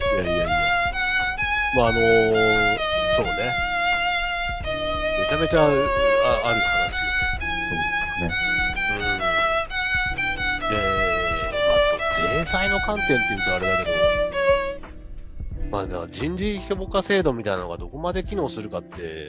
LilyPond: \new Staff \with { instrumentName = "violin" } { \time 4/4 \tempo 4 = 130 cis''8 dis''8 f''4 fis''4 gis''4 | fis''4 f''4 dis''4 f''4~ | f''2 dis''2 | cis''2 f''4 fis''4 |
gis''2 fis''4 g''8 fis''8 | e''4 fis''4 g''8 fis''8 e''4~ | e''4 d''4 e''4 fis''4 | g''4 fis''8 e''8 d''4 cis''4 | }